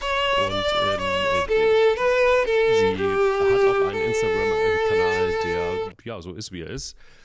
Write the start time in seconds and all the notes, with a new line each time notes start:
0.01 C#5
0.49 D5
0.98 C#5
1.48 A4
1.96 B4
2.45 A4
2.97 G4
3.92 A4